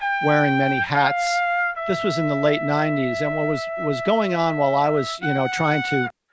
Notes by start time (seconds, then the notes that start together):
0.00 G5
0.93 F5
1.75 E5
5.21 F#5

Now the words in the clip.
wearing many hats this was in the late 90s and what was was going on while i was you know trying to